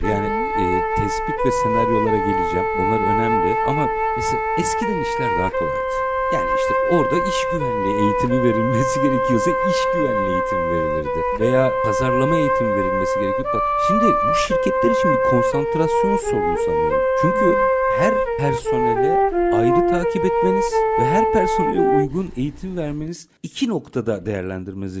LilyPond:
\new Staff \with { instrumentName = "flute" } { \time 4/4 \tempo 4 = 87 a'2 b'4 a'4~ | a'2. ais'4 | c''2. b'4 | c''1 |
b'8 c''2. d''8~ | d''4 c''4. ais'4 gis'8 | ais'8 c''2 ais'8 a'8 g'8 | f'4 ais'4 a'4. g'8 | }